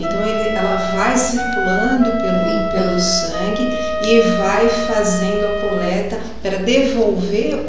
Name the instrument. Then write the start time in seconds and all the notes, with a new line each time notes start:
clarinet
0.01 E5
1.35 F#5
1.98 E5
3.30 D#5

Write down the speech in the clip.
Então ele, ela vai circulando pelo, pelo sangue e vai fazendo a coleta para devolver